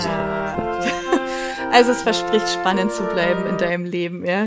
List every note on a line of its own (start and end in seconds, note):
0.00 0.55 G3
0.00 0.51 G4
0.00 0.53 A#4
0.00 0.51 E5
0.51 0.77 A3
0.51 1.53 F4
0.51 1.54 C5
0.51 1.01 F5
0.77 1.02 F3
1.05 1.55 C4
1.05 2.06 G5
1.55 2.02 C3
1.55 2.06 E4
1.55 2.06 A#4
2.02 2.66 F3
2.02 3.20 F4
2.02 2.70 A4
2.02 2.70 F5
2.70 2.94 A#3
2.70 3.70 A#4
2.70 3.19 D5
2.94 3.18 A3
3.18 3.69 G3
3.18 3.70 G4
3.18 3.70 D#5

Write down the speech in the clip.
sich hin. Also es verspricht spannend zu bleiben in deinem Leben, ja.